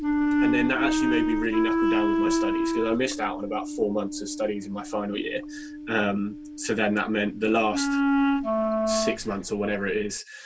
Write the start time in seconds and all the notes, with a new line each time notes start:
0.00 D4
0.72 D#4
1.50 E4
2.96 D4
7.72 C#4
8.42 A3